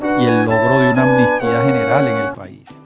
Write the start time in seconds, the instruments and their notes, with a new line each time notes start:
0.00 tuba D4, trombone F#4, horn B4, trumpet F#5
0.26 trumpet G#5
0.47 tuba C#4, trombone E4, horn C#5, trumpet A5
0.94 tuba B3, trombone D4, horn B4, trumpet G#5
1.39 tuba A#3, trombone C#4, horn C#5, trumpet F#5